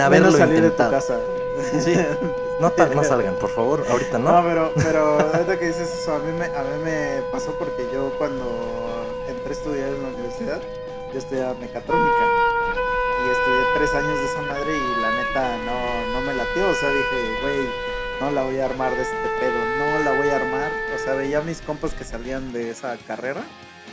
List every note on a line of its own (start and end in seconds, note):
0.00 11.87 B4
11.89 12.75 A#4
12.75 14.54 B4
14.54 15.42 C#5
15.42 18.77 B4
18.79 21.48 A4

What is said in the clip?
haberlo menos salir intentado. de tu casa. Sí. No, no salgan, por favor. Ahorita No, no. pero, pero ahorita que dices eso, a mí, me, a mí me pasó porque yo cuando entré a estudiar en la universidad, yo estudiaba mecatrónica. Y estudié tres años de esa madre y la neta no, no me latió. O sea, dije, güey, no la voy a armar de este pedo, no la voy a armar. O sea, veía a mis compas que salían de esa carrera.